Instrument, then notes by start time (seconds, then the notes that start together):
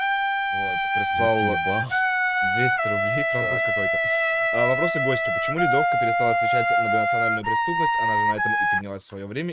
trumpet
0.00 G5
1.90 F#5
2.78 E5
5.57 F5
7.43 A#5
8.36 G#5